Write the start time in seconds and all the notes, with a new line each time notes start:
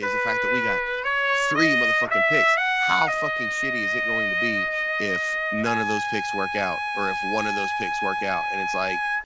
0.01 B4
1.03 C#5
1.55 D#5
2.10 E5
2.57 F#5
3.07 D#5
5.64 G#5